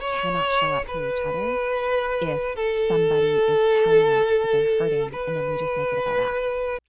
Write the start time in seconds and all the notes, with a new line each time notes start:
0.00 C#5
0.87 B4
2.55 A4
5.12 B4